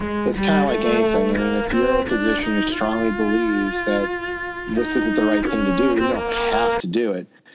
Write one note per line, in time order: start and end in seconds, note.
0.00 0.34 G#3
0.37 0.67 G3
0.67 1.35 A3
1.37 1.71 A#3
1.72 2.06 C4
2.08 2.42 D4
2.42 2.71 D#4
2.71 4.76 F4
4.76 5.44 D#4
5.46 5.97 C#4
5.99 6.15 C4
6.15 6.80 A#3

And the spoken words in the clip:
it's kind of like anything. I mean, if you're a physician who strongly believes that this isn't the right thing to do, you don't have to do it.